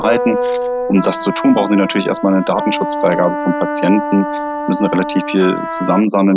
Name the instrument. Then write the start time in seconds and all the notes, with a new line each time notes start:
trombone
0.01 B3
0.95 E4
2.54 D4
5.39 E4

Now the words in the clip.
halten. Um das zu tun, brauchen sie natürlich erstmal eine Datenschutzfreigabe vom Patienten, müssen relativ viel zusammensammeln,